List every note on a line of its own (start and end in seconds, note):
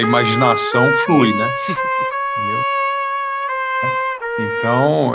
0.02 0.71 G#4
0.71 1.05 A#4
1.05 1.74 C#5
1.75 2.10 C5
2.11 3.48 C#5
3.48 4.18 C5
4.20 4.88 A#4